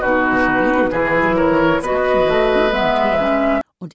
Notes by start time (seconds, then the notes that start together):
0.00 B2 D#4 F#4 B4
0.90 E3 E4 G#4
1.36 A#4 C#5
1.81 B3 F#4 B4 D#5
2.28 A3
2.70 G#3 B3 E5
3.19 C#4